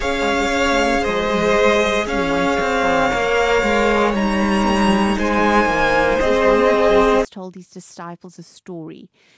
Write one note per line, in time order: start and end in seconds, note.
0.00 1.05 C#4
0.00 3.10 G#4
0.00 1.01 C#5
0.00 1.03 F5
1.01 2.06 G#3
1.01 2.05 C5
1.01 2.07 D#5
2.06 2.58 C#4
2.06 5.18 C#5
2.06 4.14 F5
2.59 3.11 C4
3.10 3.62 A#3
3.10 4.13 A#4
3.62 4.13 G#3
4.13 5.17 G3
4.13 6.22 D#4
4.13 5.18 A#5
5.17 5.65 G#3
5.17 7.25 C5
5.17 6.19 G#5
5.65 6.17 A#3
6.19 7.25 C4
6.19 7.25 G#4
6.19 7.23 D#5